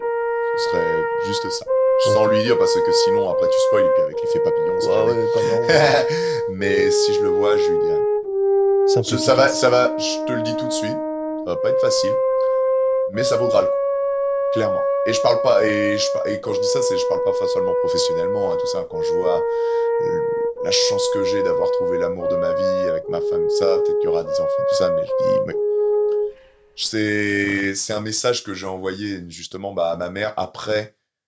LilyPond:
\new Staff \with { instrumentName = "horn" } { \time 4/4 \tempo 4 = 73 ais'2 c''4 ais'4 | c''4 ais'2. | gis'2 g'4 dis'4~ | dis'2 c''2 |
cis''1 | b'2. ais'4~ | ais'4 b'2 cis''4 | gis'4. cis''4 c''8 gis'4 | }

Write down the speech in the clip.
Ce serait juste ça. Sans lui dire, parce que sinon, après, tu spoil, et puis avec l'effet papillon, c'est Ouais, jamais- ouais, pas marrant. Mais si je le vois, je lui dirais. Ça va, ça va, je te le dis tout de suite, ça va pas être facile, mais ça vaudra le coup, clairement. Et je parle pas, et, je, et quand je dis ça, c'est je parle pas seulement professionnellement, hein, tout ça, quand je vois la chance que j'ai d'avoir trouvé l'amour de ma vie avec ma femme, tout ça, peut-être qu'il y aura des enfants, tout ça, mais je dis, ouais. C'est, c'est un message que j'ai envoyé justement bah, à ma mère après